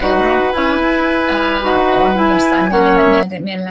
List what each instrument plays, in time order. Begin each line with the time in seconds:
0.00 bassoon D#4, clarinet F#4, oboe B4, flute F#5
0.52 bassoon E4, clarinet E4, flute G#5
1.61 bassoon D#4, clarinet F#4, flute F#5
2.14 clarinet E4, bassoon E4, flute G#5
2.70 bassoon A#3, clarinet C#4, oboe C#5, flute F#5
2.96 flute E5